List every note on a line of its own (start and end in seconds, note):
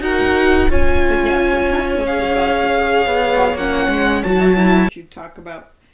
0.00 0.67 D#4
0.00 0.69 F#4
0.00 0.70 A#4
0.00 0.69 F#5
0.69 3.05 C#4
0.69 2.04 F4
0.69 4.89 C#5
0.69 2.06 G#5
2.06 3.58 G#4
2.06 3.56 F5
3.05 3.54 B3
3.54 3.87 A#3
3.54 4.25 C#4
3.54 4.23 F#5
3.88 4.22 G#3
4.23 4.89 F#3
4.23 4.56 F#4
4.23 4.89 A5
4.56 4.89 E4